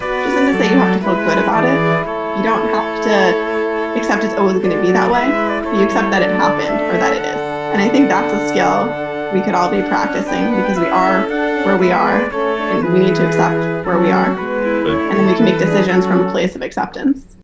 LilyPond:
<<
  \new Staff \with { instrumentName = "trumpet" } { \time 4/4 \tempo 4 = 117 d''2 b'4 d''4 | cis''1~ | cis''4 d''4 e''8. d''16 cis''4 | d''4 e''4 fis''2~ |
fis''1 | g''8 fis''16 g''16 e''4 fis''4 e''8 d''8 | cis''4 b'2 a'4 | b'4 cis''4 b'4 a'4 | }
  \new Staff \with { instrumentName = "violin" } { \time 4/4 b'4 a'4 b'4 gis'4 | a'1~ | a'2 b'4 a'4~ | a'1~ |
a'1 | b'4. a'4. b'4 | a'4 gis'2 fis'4~ | fis'8 e'4 a'4 gis'8 fis'4 | }
  \new Staff \with { instrumentName = "horn" } { \time 4/4 fis'2 e'2~ | e'1~ | e'4 fis'4 e'2 | d'4. cis'8 d'2~ |
d'1~ | d'4 e'4 d'8 cis'8 b4 | cis'8 d'8 e'2 cis'4 | b4 cis'16 d'16 e'4 d'8 cis'4 | }
  \new Staff \with { instrumentName = "cello" } { \time 4/4 b4 fis4 gis4 e4 | a1~ | a4 gis8 fis8 gis4 a8 g8 | fis8 d8 a4 d2~ |
d2. d'8 cis'8 | b4 cis'4 d'4 gis4 | a4 e2 fis4 | gis4 a4 e4 fis4 | }
>>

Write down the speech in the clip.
Just isn't to say you have to feel good about it. You don't have to accept it's always going to be that way, but you accept that it happened or that it is. And I think that's a skill we could all be practicing because we are where we are and we need to accept where we are. Right. And then we can make decisions from a place of acceptance.